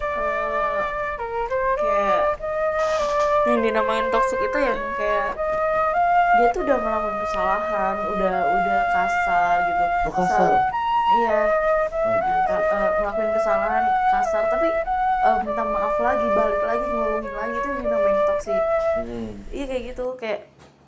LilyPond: \new Staff \with { instrumentName = "flute" } { \time 4/4 \tempo 4 = 101 d''2 ais'8 c''8 d''4 | dis''4 d''4 c''2 | cis''4 dis''4 f''4 dis''4~ | dis''2 f''2~ |
f''4 fis''4 ais''4 dis''4 | e''8 fis''8 dis''4 e''4 fis''4 | e''4 fis''4 d''2~ | d''4 cis''4 d''4 e''4 | }